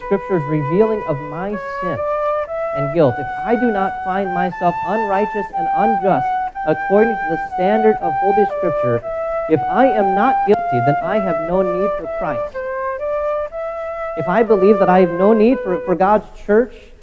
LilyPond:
\new Staff \with { instrumentName = "flute" } { \time 4/4 \tempo 4 = 120 b'2. cis''4 | d''4 e''4 fis''2~ | fis''8 g''8 a''2 g''4 | fis''4 g''2 fis''4 |
g''4 d''4 e''4 fis''4 | g''4 f''4 e''4 d''4 | e''8 d''8 c''4 d''4 e''4~ | e''4 d''4 c''4 b'4 | }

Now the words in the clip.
Scripture's revealing of my sin and guilt, if I do not find myself unrighteous and unjust according to the standard of Holy Scripture, if I am not guilty, then I have no need for Christ. If I believe that I have no need for, for God's church